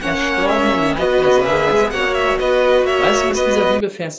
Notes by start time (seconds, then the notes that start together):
0.00 A#3 C#4 C#5 F#5
0.48 E5
0.94 B3 F#4 B4 D#5
1.44 A#3 G#4 E5
1.70 G#3
1.90 A#3 F#4 C#5 F#5
2.13 E5
2.39 B3 B4 D#5
2.82 A#3 C#5 E5
3.32 B3 B4 D#5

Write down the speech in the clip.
erstorbenen Leib der Sarah seiner Frau. Weißt du, was dieser Bibelvers